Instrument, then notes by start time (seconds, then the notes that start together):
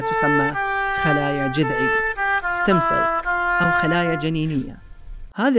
oboe
0.00 A4
0.53 G4
1.61 A4
2.15 G4
2.41 F4
2.69 E4
3.23 F4